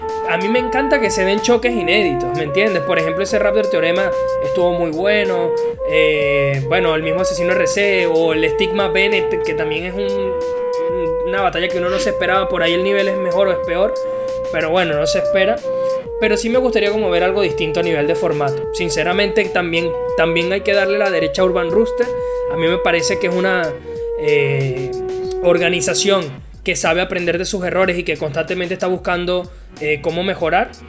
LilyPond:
\new Staff \with { instrumentName = "horn" } { \time 4/4 \tempo 4 = 73 a'2 f'4 cis''4 | c''2 ais'4 c''8 cis''8 | ais'8 cis''8 c''8 ais'8 a'2 | b'2 c''2~ |
c''2 d''4 c''8 ais'8 | a'1 | b'4 cis''4 b'2~ | b'4 ais'4 fis'2 | }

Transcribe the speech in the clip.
a mí me encanta que se den choques inéditos, ¿me entiendes? Por ejemplo, ese Raptor Teorema estuvo muy bueno. Eh, bueno, el mismo Asesino RC o el Stigma Bennett, que también es una batalla que uno no se esperaba. Por ahí el nivel es mejor o es peor. Pero bueno, no se espera. Pero sí me gustaría como ver algo distinto a nivel de formato. Sinceramente, también, también hay que darle la derecha a Urban Rooster. A mí me parece que es una eh, organización que sabe aprender de sus errores y que constantemente está buscando eh, cómo mejorar.